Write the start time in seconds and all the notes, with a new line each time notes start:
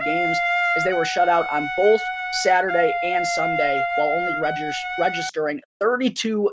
0.00 F5
0.89 F#5
2.68 F5
4.42 F#5